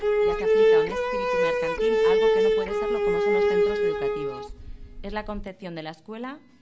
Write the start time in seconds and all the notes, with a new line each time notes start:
0.00 G#4
0.42 A4
0.90 B4
1.77 A4
2.67 G#4